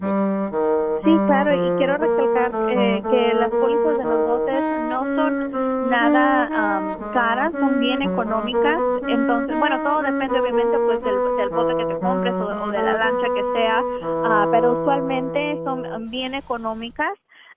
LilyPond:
\new Staff \with { instrumentName = "bassoon" } { \time 4/4 \tempo 4 = 120 g4 dis4 g4 f4 | ais4 a8 g8 a4 ais4 | dis4 dis'4 cis'4 c'4 | d'4 dis'4 gis4 cis'4 |
fis8 gis8 ais8 b8 cis'4 dis'4 | cis'8 b8 ais4 b4 e4 | fis4 gis8 a8 b2 | e1 | }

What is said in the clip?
botes. Sí, claro, y quiero recalcar eh, que las pólizas de los botes no son nada caras, son bien económicas. Entonces, bueno, todo depende obviamente pues del, del bote que te compres o, de la lancha que sea, uh, pero usualmente son bien económicas